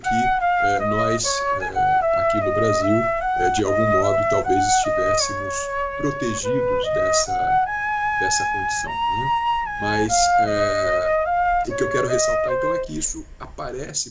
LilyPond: \new Staff \with { instrumentName = "flute" } { \time 4/4 \tempo 4 = 149 fis''4 f''4 dis''4 cis''4 | gis''16 fis''8. e''4 dis''4 e''4 | fis''4 dis''4 e''4 fis''4 | dis''4 cis''2. |
b'4 dis''4 fis''4 gis''4~ | gis''2 ais''2 | gis''4 f''4 dis''2 | f''4 cis''4 dis''4 c''4 | }